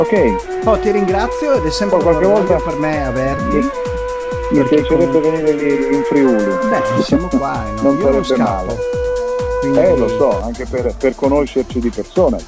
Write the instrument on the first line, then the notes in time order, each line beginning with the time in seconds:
flute
0.00 A#4
0.44 F#4
1.25 B4
2.93 C#5
3.72 B4
5.42 A#4
6.23 C5
7.11 C#5
8.75 B4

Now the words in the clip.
Ok, Oh, ti ringrazio ed è sempre Poi un qualche orgoglio volta- per me averti. mi piacerebbe comunque- venire lì in Friuli. Beh, siamo qua, eh, no? Non io sarebbe male. Quindi, Eh, lo so, anche per, per conoscerci di persona.